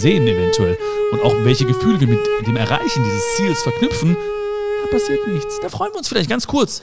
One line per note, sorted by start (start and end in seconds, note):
0.00 0.79 A4
0.79 1.59 G#4
1.59 1.99 F#4
2.06 2.43 G#4
2.43 4.05 A#4
4.06 5.68 G#4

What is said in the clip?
sehen eventuell und auch welche Gefühle wir mit dem Erreichen dieses Ziels verknüpfen, da passiert nichts. Da freuen wir uns vielleicht ganz kurz.